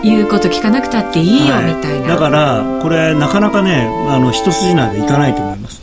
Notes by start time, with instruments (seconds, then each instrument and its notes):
0.00 tuba D4, saxophone F4, violin A4, flute F5
0.62 tuba B3, saxophone D4, violin G4
1.24 tuba C4, saxophone C4, flute E5
1.85 saxophone G3, tuba B3, flute D5
2.45 tuba C4, saxophone C4, flute E5
3.09 saxophone E4, violin C5
3.39 violin A#4
3.70 tuba C#4, violin A4, flute A5
4.32 flute G5
4.93 tuba D4, saxophone D4, flute F#5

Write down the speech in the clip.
言うこと聞かなくたっていいよ、みたいな。だから、これなかなかね、あの、一筋縄でいかないと思います。